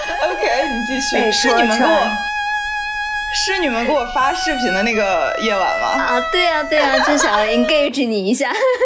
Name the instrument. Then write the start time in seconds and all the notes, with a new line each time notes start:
violin
0.00 G#5
3.95 F#5
4.92 E5
6.90 D#5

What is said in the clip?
？OK，你继续。是你们给我，是你们给我发视频的那个夜晚吗？啊，对啊，对啊，就想 engage 你一下。